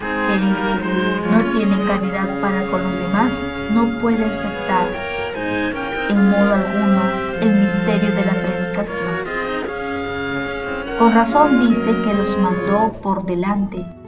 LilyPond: <<
  \new Staff \with { instrumentName = "oboe" } { \time 4/4 \tempo 4 = 149 gis'4 ais'4 c''4 cis''4 | dis''4 f''2.~ | f''1~ | f''16 g''4 gis''4 g''4 f''8.~ |
f''16 e''2 f''4.~ f''16~ | f''2 cis''4 dis''4 | f''2. fis''4 | f''4 dis''2 cis''4 | }
  \new Staff \with { instrumentName = "clarinet" } { \time 4/4 dis'2. f'4 | gis'1~ | gis'2~ gis'16 cis''4.~ cis''16~ | cis''4~ cis''16 c''4 ais'4 gis'8 ais'16~ |
ais'16 c''2.~ c''8.~ | c''2 ais'4 gis'4~ | gis'2. ais'4 | f'4 ais'4 gis'2 | }
  \new Staff \with { instrumentName = "cello" } { \time 4/4 c'4 ais4 gis4. cis'8~ | cis'8 c'8 cis'2.~ | cis'2~ cis'16 gis'4.~ gis'16~ | gis'16 ais'4 dis'4 cis'8 dis'8 f'8.~ |
f'16 g'2 a'4.~ a'16~ | a'2 f'8 fis'8 f'8 dis'8 | cis'1~ | cis'2 c'4 f'4 | }
  \new Staff \with { instrumentName = "cello" } { \time 4/4 gis4 g4 fis4 f8 cis8 | gis4 cis2.~ | cis2~ cis16 cis'4 b8.~ | b16 ais4 gis4 ais8 c'8 cis'8.~ |
cis'16 c'2 f4.~ f16~ | f2 ais4 c'4 | cis'4 cis4 cis'8 c'8 ais4 | gis4 fis4 gis4 cis4 | }
>>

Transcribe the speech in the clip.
que el que no tiene caridad para con los demás no puede aceptar en modo alguno el misterio de la predicación. Con razón dice que los mandó por delante